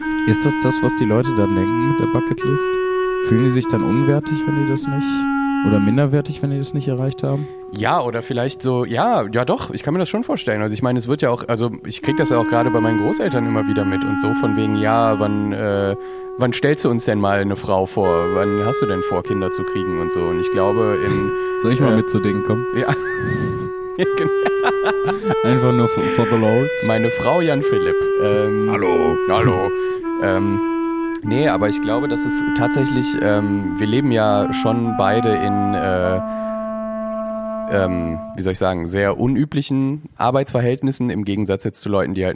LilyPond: \new Staff \with { instrumentName = "clarinet" } { \time 4/4 \tempo 4 = 50 dis'4 e'4 fis'4 e'8 dis'8 | cis'4 fis'2.~ | fis'2 dis'4 cis'4~ | cis'4 fis'2 gis'4 |
fis'1 | g'4 a'4 b'4 g'4 | fis'4 e'4 d'2~ | d'8 c'8 b4 a2 | }